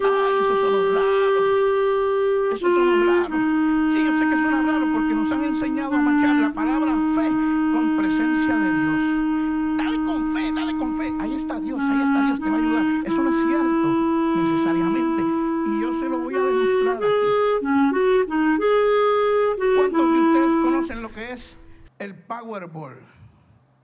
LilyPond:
\new Staff \with { instrumentName = "clarinet" } { \time 4/4 \tempo 4 = 92 g'1 | f'4 dis'2.~ | dis'4 d'4 dis'2~ | dis'1~ |
dis'2 cis'4 dis'4 | e'1~ | e'4 fis'4 gis'4 cis'8 fis'8 | dis'8 gis'4. fis'8 e'4. | }